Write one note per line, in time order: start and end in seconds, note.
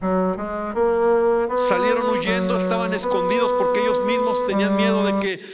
0.01 0.36 F#3
0.36 0.74 G#3
0.74 1.48 A#3
1.48 2.23 B3
2.25 3.00 F#3
3.01 4.50 B3
4.50 5.25 G3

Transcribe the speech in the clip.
Salieron huyendo, estaban escondidos porque ellos mismos tenían miedo de que